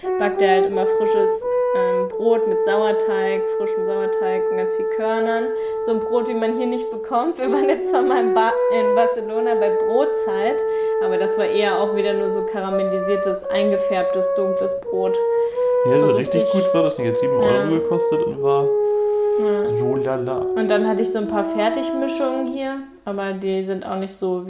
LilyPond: \new Staff \with { instrumentName = "horn" } { \time 4/4 \tempo 4 = 85 fis'8 g'8 a'4 b'4 a'4~ | a'1~ | a'2~ a'8 g'8 fis'4 | b'4 a'2.~ |
a'2 d''4 cis''4~ | cis''4 ais'4 b'4 cis''4 | b'4 ais'4 gis'2~ | gis'8 fis'4. e'2 | }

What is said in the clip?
backt er halt immer frisches ähm, Brot mit Sauerteig, frischem Sauerteig und ganz viel Körnern. So ein Brot, wie man hier nicht bekommt. Wir waren jetzt zwar mal in, ba in Barcelona bei Brotzeit, aber das war eher auch wieder nur so karamellisiertes, eingefärbtes, dunkles Brot. ja, so so richtig, richtig- gut war das nicht. Jetzt 7 Ja. Euro gekostet und war so lala. Und dann hatte ich so ein paar Fertigmischungen hier, aber die sind auch nicht so